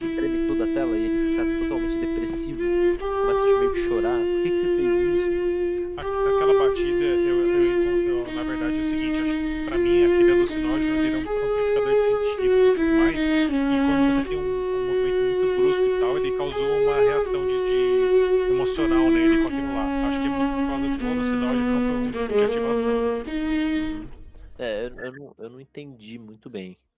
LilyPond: \new Staff \with { instrumentName = "viola" } { \time 4/4 \tempo 4 = 80 e'2.~ e'8 f'8 | g'4 f'2. | g'4 f'2 dis'4~ | dis'4 f'4 dis'4 gis'4~ |
gis'8 fis'8 e'8 dis'8 cis'4 fis'4~ | fis'2 gis'4 fis'4~ | fis'4 e'4 cis'2 | b4. ais16 gis16 ais4 dis'4 | }